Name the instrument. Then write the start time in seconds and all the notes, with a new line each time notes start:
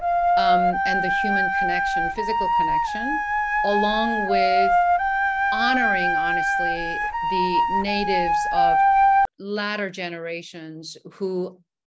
flute
0.00 F5
0.71 G5
2.15 A#5
2.86 G#5
4.28 F5
4.97 G5
6.75 G#5
7.11 A#5
7.85 G#5
8.56 G5